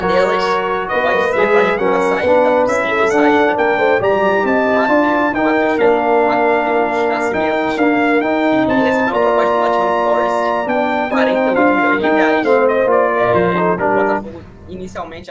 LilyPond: <<
  \new Staff \with { instrumentName = "trumpet" } { \time 4/4 \tempo 4 = 135 cis''2 dis''4 e''4 | fis''2 e''4 fis''4 | g''4 ais''4 a''2 | g''4 f''2.~ |
f''8 g''4 f''4 g''4 a''8~ | a''8 ais''2.~ ais''8 | g''4 gis''8 g''8 f''4 g''4 | f''8 dis''8 d''4 c''4 ais'4 | }
  \new Staff \with { instrumentName = "horn" } { \time 4/4 ais'2 b'2 | ais'4 b'4. a'4. | ais'8 c''8 d''4 dis''4 d''4 | ais'1~ |
ais'2.~ ais'8 c''8~ | c''8 d''2.~ d''8~ | d''4 c''4. ais'4. | c''4. ais'4 a'8 g'4 | }
  \new Staff \with { instrumentName = "trombone" } { \time 4/4 fis'2. gis'4 | cis'4 d'4 e'4 d'4~ | d'4 g'2 f'4 | dis'4 d'2.~ |
d'8 dis'4 ais4 dis'4.~ | dis'8 f'2.~ f'8 | d'4 dis'4 f'4 dis'4 | c'4 f'4. dis'8 d'4 | }
  \new Staff \with { instrumentName = "tuba" } { \time 4/4 fis2 b8 ais8 gis4 | fis4 b4 cis'4 d'4 | ais8 a8 g4 c'4 d'4 | dis'4 ais2.~ |
ais8 dis'4 d'4 dis'4 c'8~ | c'8 ais2.~ ais8 | b4 c'4 d'4 dis'4 | a4 ais4 f4 g4 | }
>>